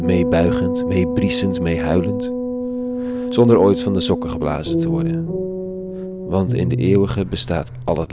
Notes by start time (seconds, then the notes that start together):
0.00 B3
4.66 E3
5.26 F#3
6.46 B2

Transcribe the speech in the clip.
meebuigend, meebriesend, meehuilend. Zonder ooit van de sokken geblazen te worden. Want in de eeuwige bestaat al het